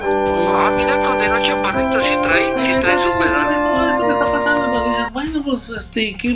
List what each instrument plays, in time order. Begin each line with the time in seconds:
0.00 tuba G3, trombone D4, horn B4, trumpet G5
1.70 tuba C4, trombone E4, horn C5
1.99 tuba D4, trombone F4
2.30 tuba E4, trombone G4
2.54 tuba C4, trombone E4
2.85 tuba F4, trombone F4, trumpet A5
3.14 tuba E4
3.43 tuba D4, horn D5
3.71 tuba C4
3.98 tuba A#3, trumpet A#5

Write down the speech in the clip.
Oye, Ah, mira, condenó Chaparrito, sí trae, sí trae su pedal. con todo esto que está pasando, pues dices, bueno, pues este, ¿qué?